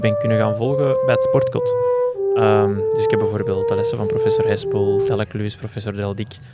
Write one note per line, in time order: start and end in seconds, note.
0.00 0.61 D5
0.63 1.53 C5
1.53 2.14 B4
2.14 2.74 G4
2.74 3.35 A4
3.36 3.97 A#4
3.99 4.60 A4
4.60 5.22 G4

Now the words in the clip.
ben kunnen gaan volgen bij het sportkot. Ehm, dus ik heb bijvoorbeeld de lessen van professor Hespel, Telekluis, professor Deldik,